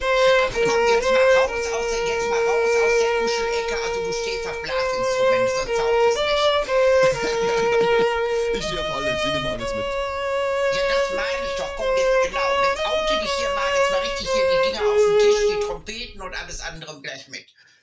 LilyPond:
\new Staff \with { instrumentName = "violin" } { \time 4/4 \tempo 4 = 122 c''4 ais'4 c''4 ais'4~ | ais'1~ | ais'4. c''2 ais'8~ | ais'8 d''4 c''4 ais'4.~ |
ais'4. dis''2 cis''8~ | cis''1 | c''4 cis''4 dis''4 cis''4~ | cis''4 c''4 gis'2 | }